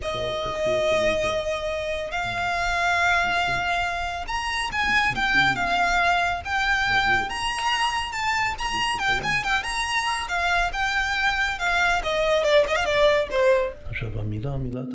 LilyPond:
\new Staff \with { instrumentName = "violin" } { \time 4/4 \tempo 4 = 140 dis''1~ | dis''4 f''2.~ | f''2 ais''4 gis''4 | g''4 f''2 g''4~ |
g''4 ais''2 a''4 | ais''4 g''8 gis''8 g''8 ais''4. | f''4 g''2 f''4 | dis''4 d''8 dis''16 f''16 d''4 c''4 | }